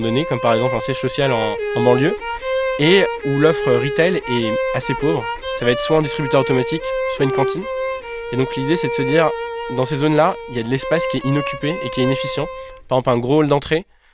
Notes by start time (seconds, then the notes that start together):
0.01 C5
1.20 A#4
1.58 G#4
2.19 A#4
2.40 C5
2.79 A#4
3.21 G#4
4.22 A#4
4.40 C5
4.81 A#4
5.00 G#4
5.19 A#4
5.42 C5
5.60 D5
6.01 A#4
6.79 C5
7.18 G4
7.61 C5
8.01 A#4
10.78 C5
11.20 C#5
11.60 C5